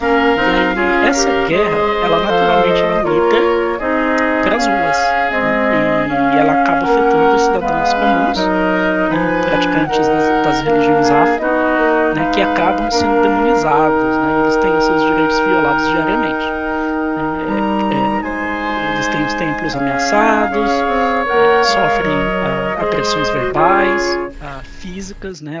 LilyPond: <<
  \new Staff \with { instrumentName = "flute" } { \time 4/4 \tempo 4 = 79 f''2 dis''4 f''8 dis''8 | cis''4 dis''4 f''4 dis''4 | f''4 fis''4 f''4 dis''4 | gis''4 fis''4 f''4 dis''4 |
f''2 g''2~ | g''2. ais''4 | gis''2 f''2 | fis''8 f''8 dis''2 cis''4 | }
  \new Staff \with { instrumentName = "oboe" } { \time 4/4 ais'4 gis'8 ais'8 c''2 | ais'4 gis'2.~ | gis'4 ais'4 b'4 ais'4 | b'4 ais'4. gis'8 fis'4 |
b'4 ais'2.~ | ais'1 | c''2 gis'4 cis''4~ | cis''2 c''4 gis'4 | }
  \new Staff \with { instrumentName = "clarinet" } { \time 4/4 cis'8 dis'8 f'8 g'8 gis'4 a'4 | f'4 dis'4 cis'4 gis4 | cis'2 b8 cis'8 dis'4~ | dis'8 d'8 dis'4 d'4 dis'4~ |
dis'4 d'4 dis'2~ | dis'1~ | dis'2 cis'4 gis'4 | ais'2 gis'8. fis'16 f'4 | }
  \new Staff \with { instrumentName = "bassoon" } { \time 4/4 ais8 c'8 cis'4 gis4 f4 | ais4 c'4 cis'4 c'4 | cis'4 ais4 gis4 fis4 | f4 dis4 ais4 b8 ais8 |
gis4 ais4 dis2~ | dis4 dis'2 g4 | gis2 cis'8 dis'8 cis'8 c'8 | ais8 gis8 fis4 gis4 cis4 | }
>>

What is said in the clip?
E aí essa guerra, ela naturalmente ela migra para as ruas, né? E ela acaba afetando os cidadãos comuns, né? Praticantes das, das religiões afro, né? Que acabam sendo demonizados, né? E eles têm os seus direitos violados diariamente. Né? É, é, eles têm os templos ameaçados, é, sofrem ah, agressões verbais, ah, físicas, né?